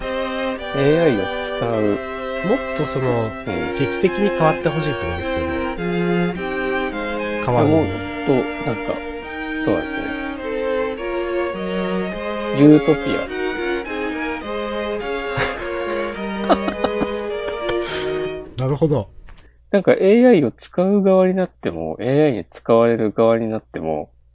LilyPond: <<
  \new Staff \with { instrumentName = "violin" } { \time 4/4 \tempo 4 = 104 dis''4 g''2 e''4~ | e''2 f''8 g''8 gis''4 | g''2 f''4 g''4 | f''8 gis''8 f''2. |
g''2 c''4 cis''4 | dis''2 f''4 fis''4 | gis''4 dis''4 f''4 cis''4 | dis''2 d''4 dis''4 | }
  \new Staff \with { instrumentName = "violin" } { \time 4/4 c''4 d''8 c''8 d''4 c''4~ | c''2 ais'4 c''4 | cis''4 c''8 ais'8 gis'4 g'4 | c''4 ais'2.~ |
ais'2 a'4 ais'8 cis''8~ | cis''4 c''4 cis''8 c''8 ais'4 | gis'8 ais'8 c''4 cis''4 f'4 | ais'8 cis''8 b'4 ais'2 | }
  \new Staff \with { instrumentName = "viola" } { \time 4/4 g'1~ | g'2 f'2~ | f'4 e'4 f'4 dis'4~ | dis'4 d'2. |
dis'2. f'4 | ais'4 gis'2 fis'8 f'8 | dis'4 gis'2 ais'4~ | ais'4 gis'4. f'8 fis'4 | }
  \new Staff \with { instrumentName = "cello" } { \time 4/4 c'4 b2 c'4~ | c'2 cis'4 c'4 | ais4 c'4 f4 c'4 | gis4 ais2. |
dis'4 cis'4 c'4 ais4 | fis4 gis4 cis'4 dis'8 cis'8 | c'8 ais8 gis4 cis'8 c'8 ais8 gis8 | g4 gis4 ais4 dis4 | }
>>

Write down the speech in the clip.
AI を使う、もっとその、うん。劇的に変わってほしいってことですよね。変わる。思うと、なんか、そうですね。ユートピア。なるほど。なんか AI を使う側になっても、AI に使われる側になっても、